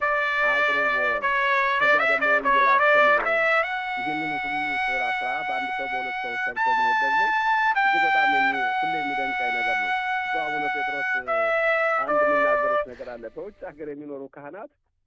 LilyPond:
\new Staff \with { instrumentName = "trumpet" } { \time 4/4 \tempo 4 = 149 d''2. cis''4~ | cis''8 d''8 e''8 d''8 cis''4 d''4 | e''4 fis''2.~ | fis''1~ |
fis''16 a''2. g''8.~ | g''4~ g''16 fis''2~ fis''8.~ | fis''1 | e''2 d''2 | }